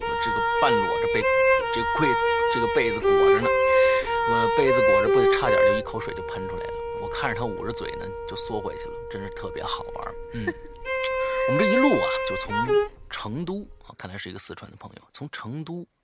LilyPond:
\new Staff \with { instrumentName = "violin" } { \time 4/4 \tempo 4 = 149 ais'2. c''4 | ais'2.~ ais'8 g'8~ | g'8 c''4. ais'4. c''8~ | c''8 g'4 c''4 ais'4.~ |
ais'1~ | ais'1~ | ais'2. c''4~ | c''2. ais'8 gis'8 | }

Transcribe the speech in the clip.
这个半裸着被这柜。这个被子裹着呢，呃，被子裹着，不差点就一口水就喷出来了。我看着他捂着嘴呢，就缩回去了，真是特别好玩。嗯，我们这一路啊，就从成都啊，看来是一个四川的朋友，从成都